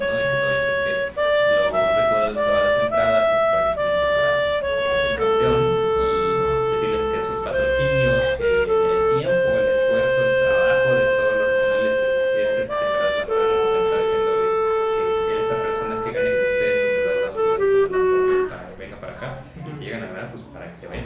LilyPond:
\new Staff \with { instrumentName = "clarinet" } { \time 4/4 \tempo 4 = 104 cis''2 d''4 e''4 | d''4 e''4. d''4. | cis''4 a'2.~ | a'4 c''4. ais'8 a'4 |
c''1~ | c''2 d''4 a'4~ | a'1 | b'2 a'8 g'8 fis'4 | }